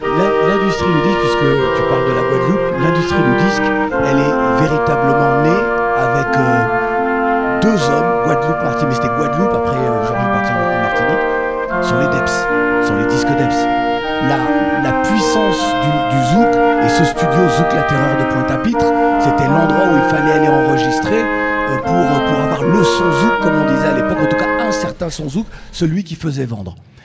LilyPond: <<
  \new Staff \with { instrumentName = "flute" } { \time 4/4 \tempo 4 = 77 dis''4 d''4 c''2 | ais'4 c''4 d''2 | f''4. dis''8 d''2~ | d''2 c''4. ais'8~ |
ais'4 f''4 g''2 | f''2 dis''2 | f''4 g''2 c''4 | f''8 dis''8 cis''4 dis''4 c''4 | }
  \new Staff \with { instrumentName = "oboe" } { \time 4/4 ais'2.~ ais'8 gis'8 | g'4 f'2.~ | f'1~ | f'4 g'2 f'4~ |
f'4 ais'2 c''4~ | c''4 ais'8 gis'8 g'2 | ais'2. gis'4 | c''4 ais'2 gis'4 | }
  \new Staff \with { instrumentName = "clarinet" } { \time 4/4 g'4 f'4 g'4. f'8~ | f'8 dis'8 cis'8 c'8 ais2 | c'8 ais8 c'4 ais2~ | ais2. a4 |
d'2 dis'2~ | dis'4 d'4 ais4 dis'4 | d'4 dis'2. | c'4 f'4 dis'2 | }
  \new Staff \with { instrumentName = "bassoon" } { \time 4/4 dis4 ais4 e4 f4 | g4 a4 ais2 | a2 ais4 ais,4 | ais8 a8 g8 f8 dis4 f4 |
ais,2 dis'8 d'8 c'8 ais8 | gis4 ais4 dis4 c'4 | ais8 gis8 g8 f8 dis4 gis4 | a4 ais8 gis8 g4 gis4 | }
>>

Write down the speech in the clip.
L'in- L'industrie du disque, puisque tu parles de la Guadeloupe, l'industrie du disque, elle est véritablement née avec euh, deux hommes, Guadeloupe, Martinique, mais c'était Guadeloupe, après euh, Georges est parti en, en Martinique, sont les DEPS, sont les disques DEPS. La, la puissance du, du Zouk, et ce studio Zouk La Terreur de Pointe-à-Pitre, c'était l'endroit où il fallait aller enregistrer euh, pour, pour avoir le son Zouk, comme on disait à l'époque, en tout cas un certain son Zouk, celui qui faisait vendre.